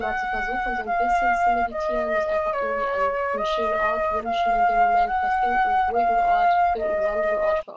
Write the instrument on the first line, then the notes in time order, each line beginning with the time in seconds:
flute
0.00 F#5
0.85 F5
1.70 D#5
2.53 C#5
3.37 D#5
4.24 F5
5.07 F#5
5.92 F5
6.77 D#5